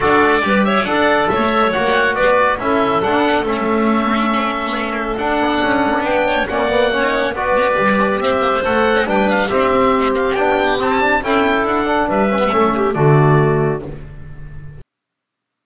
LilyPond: <<
  \new Staff \with { instrumentName = "oboe" } { \time 4/4 \tempo 4 = 139 d''4. e''8 fis''4 e''4 | fis''4 d''4 e''4 fis''4 | e''1 | fis''2 g''4 fis''4~ |
fis''4 d''2 e''4 | fis''4 g''8 f''8 e''4. f''8 | g''4 a''4 g''4 fis''4 | e''2 d''2 | }
  \new Staff \with { instrumentName = "clarinet" } { \time 4/4 a'4 b'8 cis''8 d''4 cis''4~ | cis''4 b'4 a'2~ | a'1~ | a'2 b'8 cis''8 d''4 |
cis''4 b'2 c''4~ | c''4 b'4 g'2~ | g'2 a'2 | b'4 a'8 g'8 fis'2 | }
  \new Staff \with { instrumentName = "trombone" } { \time 4/4 fis'4 g'4 a'2 | fis'2 e'4 d'4 | cis'1 | d'2. cis'8 b8 |
cis'4 fis'4 g'2 | a'4 d'4 c'2 | d'4 c'8 d'8 e'4. d'8~ | d'8 cis'16 b16 cis'4 a2 | }
  \new Staff \with { instrumentName = "double bass" } { \time 4/4 d'4 g4 d'4 a4 | ais4 b4 cis'4 d'4 | a1 | d'4 cis'4 b4 ais4~ |
ais4 b4 g4 c'4 | a4 g4 c'2 | b4 c'4 cis'4 d'4 | g4 a4 d2 | }
>>